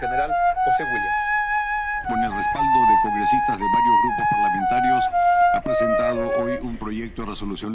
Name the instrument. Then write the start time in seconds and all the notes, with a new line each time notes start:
flute
0.00 F#5
0.28 F5
0.53 F#5
0.77 G#5
2.03 F#5
2.30 G#5
2.57 A5
3.05 G#5
3.59 A#5
4.08 G#5
4.59 F#5
5.10 F5
5.64 D#5
6.13 C#5